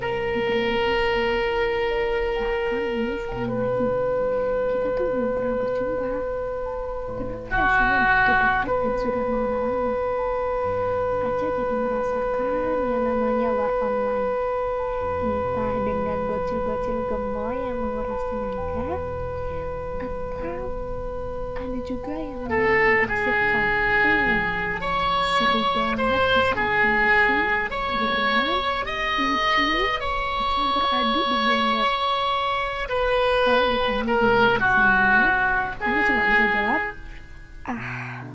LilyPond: \new Staff \with { instrumentName = "oboe" } { \time 4/4 \tempo 4 = 52 ais'2. b'4~ | b'2~ b'8 fis'4 b'8~ | b'1~ | b'1~ |
b'2.~ b'8 a'8 | gis'4. cis''4 c''8 gis'4 | cis''4 dis''4 cis''2~ | cis''8 b'4 ais'8 fis'4 gis'4 | }